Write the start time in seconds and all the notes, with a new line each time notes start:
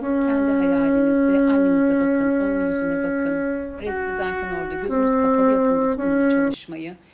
0.00 C#4
3.86 F#4
4.89 C4
5.96 C#4